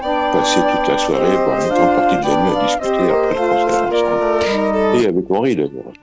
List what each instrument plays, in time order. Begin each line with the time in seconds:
0.00 bassoon B3, saxophone D4, violin D5, flute G5
1.10 bassoon C4, saxophone G4, violin C5, flute D#5
1.67 bassoon D4, saxophone F4, flute F5
2.22 bassoon B3, saxophone D4, violin D5, flute G5
2.54 flute F5
2.79 bassoon C4, saxophone G4, violin C5, flute D#5
3.08 bassoon A#3
3.33 bassoon A3, saxophone F4, flute F5
3.89 bassoon A#3, violin A#4, flute D5
4.19 bassoon A3
4.45 bassoon G3, saxophone D#4, flute D#5
4.72 violin A4